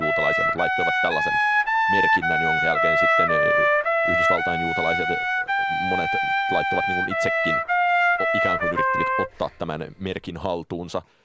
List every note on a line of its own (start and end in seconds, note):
0.00 0.55 E5
0.58 1.10 F#5
1.10 1.64 G#5
1.66 2.20 A5
2.21 2.74 F#5
2.74 3.28 E5
3.28 3.82 D5
3.84 4.37 E5
4.37 5.46 F#5
5.47 7.10 G5
7.10 7.64 E5
7.68 8.18 F5
8.18 8.59 E5
8.59 8.73 D5
8.76 9.30 C5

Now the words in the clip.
juutalaisia, mutta laittoivat tällaisen merkinnän, jonka jälkeen sitten Yhdysvaltain juutalaiset monet laittoivat niin kuin itsekin ikään kuin yrittivät ottaa tämän merkin haltuunsa,